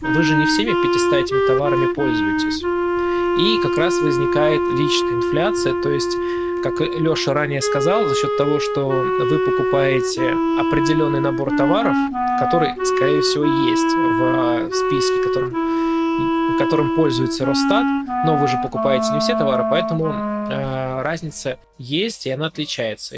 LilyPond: \new Staff \with { instrumentName = "clarinet" } { \time 4/4 \tempo 4 = 93 dis'4 f'4 g'8 f'8 dis'4 | f'1~ | f'2.~ f'8. gis'16~ | gis'4.~ gis'16 fis'2 e'16~ |
e'4.~ e'16 d'8 cis'8 b4 fis'16~ | fis'8. e'2 fis'4~ fis'16 | e'2. cis'4 | b4 a2 gis4 | }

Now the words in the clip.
Вы же не всеми 500 этими товарами пользуетесь. И как раз возникает личная инфляция, то есть, как Леша ранее сказал, за счет того, что вы покупаете определенный набор товаров, который, скорее всего, есть в списке, которым, которым пользуется Росстат, но вы же покупаете не все товары, поэтому э, разница есть, и она отличается.